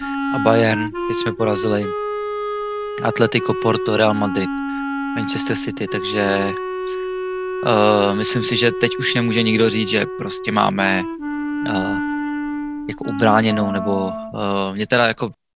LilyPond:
\new Staff \with { instrumentName = "clarinet" } { \time 4/4 \tempo 4 = 134 cis'4. dis'8 f'4 fis'4 | gis'2.~ gis'8 fis'8~ | fis'4 cis'2.~ | cis'4 fis'2.~ |
fis'1~ | fis'1 | e'4 d'2.~ | d'4 cis'4 a2 | }